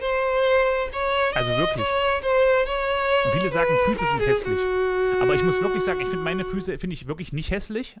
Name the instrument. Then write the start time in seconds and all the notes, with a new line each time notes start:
violin
0.00 C5
0.92 C#5
1.32 D#5
1.77 C#5
2.22 C5
2.66 C#5
3.51 B4
3.97 A#4
4.19 G#4
4.44 F#4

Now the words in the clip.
Also wirklich. Und viele sagen, Füße sind hässlich. Aber ich muss wirklich sagen, ich finde meine Füße, finde ich wirklich nicht hässlich.